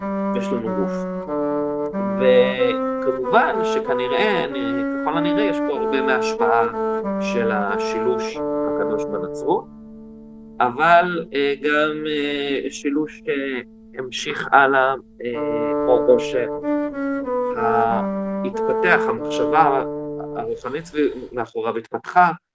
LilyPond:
\new Staff \with { instrumentName = "bassoon" } { \time 4/4 \tempo 4 = 94 g4 fis4 d4 g4 | c'4 b8 a8 b4 cis'4 | d'4 a4 ais8 a8 g4 | a4 d2 a4~ |
a1~ | a1 | d2 d'8 cis'8 b8 a8 | g4 a4 d2 | }